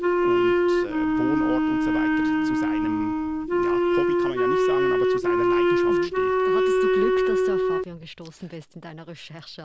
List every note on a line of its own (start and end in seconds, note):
0.00 0.87 F4
0.87 3.47 D#4
3.47 4.33 F4
4.33 5.20 F#4
5.21 6.08 F4
6.11 7.84 F#4